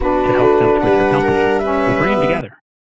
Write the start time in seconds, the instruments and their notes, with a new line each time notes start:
0.00 tuba B3, saxophone D4, viola F#4, flute B4
0.39 tuba A3
0.79 tuba G3, viola B4, flute F#5
1.21 viola A#4
1.58 saxophone C#4, viola B4, flute E5
2.05 saxophone B3